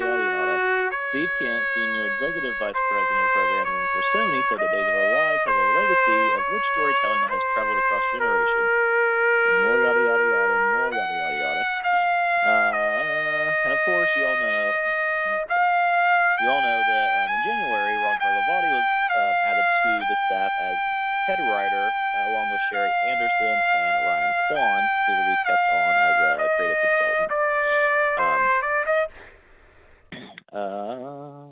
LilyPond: \new Staff \with { instrumentName = "trumpet" } { \time 4/4 \tempo 4 = 66 fis'4 cis''2 c''4 | cis''4 dis''4 c''4 cis''4 | c''4 ais'2. | fis''4 f''4 dis''2~ |
dis''4 f''4 g''4 gis''4 | g''4 f''4 g''2~ | g''4 f''2 g''4 | f''4 dis''4 d''4 c''8 d''16 dis''16 | }